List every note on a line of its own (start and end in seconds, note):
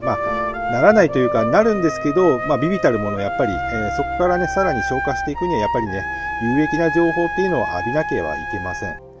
0.01 0.53 D5
0.53 1.06 F5
1.07 1.60 D5
1.60 3.17 D#5
3.17 4.23 F5
4.24 5.30 G5
5.34 5.85 A#5
5.85 8.99 G#5